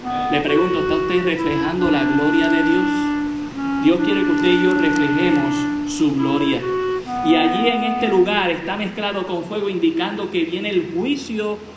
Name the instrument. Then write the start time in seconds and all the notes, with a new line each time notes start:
clarinet
0.00 B3
0.45 F#4
1.34 E4
1.75 D4
3.52 C#4
3.95 D4
6.14 E4
6.58 F#4
7.02 B3